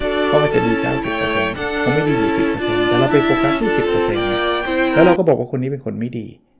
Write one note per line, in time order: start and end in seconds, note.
0.00 0.50 D4
0.00 0.51 F#4
0.00 1.02 A4
0.00 0.51 D5
0.51 1.02 C#4
0.51 1.54 E4
0.51 1.03 A5
1.02 1.55 A3
1.02 1.54 C#5
1.02 1.54 G5
1.54 2.05 D4
1.54 2.08 D4
1.54 2.60 A4
1.54 2.06 F#5
2.05 2.57 C#4
2.05 2.57 E4
2.05 4.15 A5
2.57 3.35 D4
2.57 3.08 F4
2.57 3.10 D5
3.08 3.60 E4
3.08 3.61 E5
3.37 3.63 C#4
3.60 3.86 D4
3.60 4.63 F4
3.60 4.13 A4
3.86 4.12 C4
4.13 4.64 A#3
4.13 4.64 D5
4.13 5.16 G5
4.64 5.16 C4
4.64 5.16 E4
4.64 4.90 C5
4.90 5.16 A#4